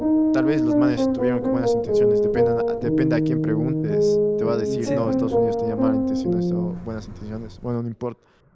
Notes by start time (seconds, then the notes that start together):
0.00 D#4
0.69 D4
0.96 C4
1.18 B3
1.43 C4
1.62 A#3
1.87 G#3
2.35 A#3
2.83 D#3
3.88 G#3
4.85 C#4
5.06 C4
5.31 A#3
5.77 C4
6.24 F3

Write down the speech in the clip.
Tal vez los manes tuvieron con buenas intenciones, depende, depende a quién preguntes. Te va a Mm, decir, sí. no, Estados Unidos tenía malas intenciones o buenas intenciones. Bueno, no importa.